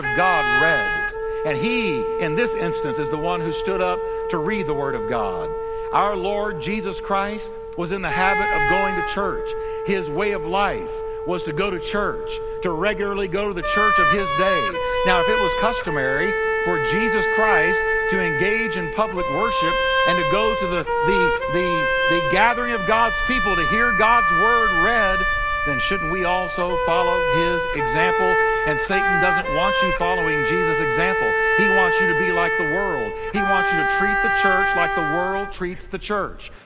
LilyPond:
\new Staff \with { instrumentName = "oboe" } { \time 4/4 \tempo 4 = 54 gis'4 a'2.~ | a'2.~ a'16 gis'8.~ | gis'16 a'2.~ a'8.~ | a'16 d''8 cis''8 b'4 a'4.~ a'16~ |
a'4~ a'16 c''4. ais'8 c''8.~ | c''16 d''2.~ d''8. | b'4 a'4 g'8 c''8 a'4~ | a'2 g'2 | }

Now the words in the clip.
of God read. And he, in this instance, is the one who stood up to read the word of God. Our Lord Jesus Christ was in the habit of going to church. His way of life was to go to church, to regularly go to the church of his day. Now, if it was customary for Jesus Christ to engage in public worship and to go to the, the, the, the gathering of God's people to hear God's word read, then shouldn't we also follow his example? And Satan doesn't want you following Jesus' example. He wants you to be like the world. He wants you to treat the church like the world treats the church.